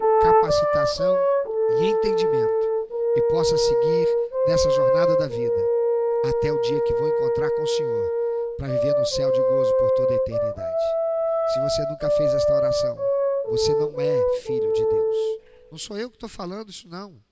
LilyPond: \new Staff \with { instrumentName = "horn" } { \time 4/4 \tempo 4 = 125 a'4 d''4 cis''4 a'4~ | a'2 ais'2~ | ais'4 c''2 ais'4~ | ais'1~ |
ais'2 d''4 c''4~ | c''4. d''8 e''2~ | e''4 d''2 cis''4 | a'4 b'4 a'2 | }